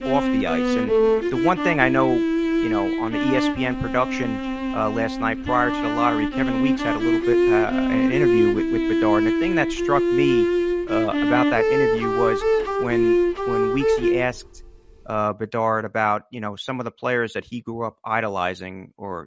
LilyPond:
\new Staff \with { instrumentName = "viola" } { \time 4/4 \tempo 4 = 135 c'4 b4 a8. f'16 e'8 d'8 | e'2. d'4 | c'1~ | c'16 d'2 c'4 d'8 e'16~ |
e'16 f'4 c'4 f'4 e'8.~ | e'2 f'2~ | f'8 e'8 d'4 a'4 g'4 | a'8 g'8 f'4 g'4 a'8 f'8 | }